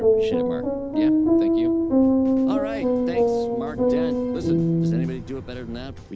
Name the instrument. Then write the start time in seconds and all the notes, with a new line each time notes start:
tuba
0.00 A3
0.31 B3
0.62 C#4
0.93 D#4
1.26 E4
1.90 C4
2.52 C#4
2.82 B3
3.13 A#3
3.77 B3
4.43 E3